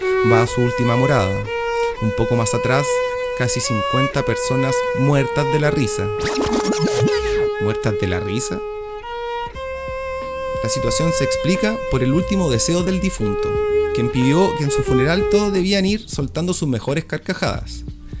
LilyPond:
\new Staff \with { instrumentName = "violin" } { \time 4/4 \tempo 4 = 123 fis'4 b'2 ais'4 | b'2.~ b'8 cis''8~ | cis''8 b'2 ais'4 gis'8~ | gis'1~ |
gis'2~ gis'8 ais'4 c''8~ | c''1~ | c''2. gis'4~ | gis'4 ais'4 gis'8 g'8 gis'4 | }